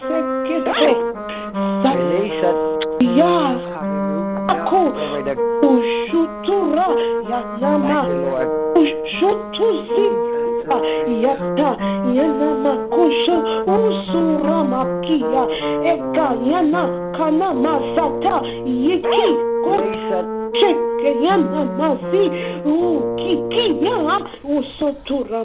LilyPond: \new Staff \with { instrumentName = "bassoon" } { \time 4/4 \tempo 4 = 79 c'4 ais8 gis8 g8 f8 dis4 | f4 g4 gis4 ais4 | gis4 ais8 gis8 g8 f8 dis4 | gis4 ais4 dis4 f8 g8 |
a4 ais8 a8 g8 fis8 g8 f8 | dis8 d8 c4 f4 ais,4~ | ais,4 ais4 a4 ais4 | fis4 f4 ais,2 | }